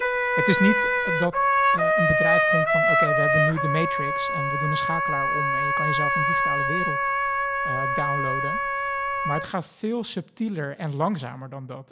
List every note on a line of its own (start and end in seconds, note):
0.00 1.30 B4
1.33 1.77 C#5
1.78 2.66 D#5
2.66 3.06 E5
3.06 3.51 D#5
3.56 9.49 C#5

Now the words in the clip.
Het is niet dat eh, een bedrijf komt van: oké, we hebben nu de Matrix en we doen een schakelaar om en je kan jezelf een digitale wereld downloaden. Maar het gaat veel subtieler en langzamer dan dat.